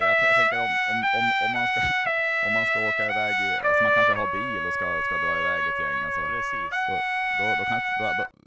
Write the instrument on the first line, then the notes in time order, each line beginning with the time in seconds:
trumpet
0.00 E5
0.51 F#5
1.03 G5
1.54 F#5
2.06 E5
3.09 F#5
3.63 D5
4.15 C#5
6.71 F#5